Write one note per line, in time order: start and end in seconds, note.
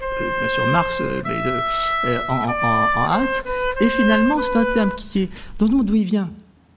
0.00 1.23 C5
1.23 2.47 E5
2.47 3.10 D5
3.11 3.42 C5
3.45 3.75 B4
3.75 4.36 C5
4.36 4.99 B4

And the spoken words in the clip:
bien sûr Marx, mais de, en, hâte. Et finalement, c'est un terme qui est, dans le monde d'où il vient,